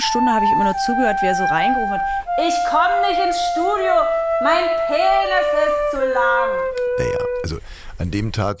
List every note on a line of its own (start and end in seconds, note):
0.00 0.73 A5
0.73 2.23 G5
2.25 3.73 F5
3.73 5.22 E5
5.22 5.97 D5
5.98 6.72 C5
6.72 7.47 B4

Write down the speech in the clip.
Stunde, habe ich immer nur zugehört, wie er so reingerufen hat, ich komme nicht ins Studio, mein Penis ist zu lang. Naja, also an dem Tag